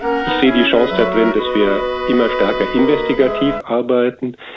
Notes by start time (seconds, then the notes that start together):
0.00 A#3 C#4 A#4 F#5
0.23 B3 D#4
0.43 C#4 E4 G#4 E5
0.70 G#4 B4 D#5
0.89 F#3 F#4 E5
1.11 A#4
1.36 B3 B4 D#5
2.74 A#3
3.14 G#3 G#4 E5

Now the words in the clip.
Ich sehe die Chance da drin, dass wir immer stärker investigativ arbeiten,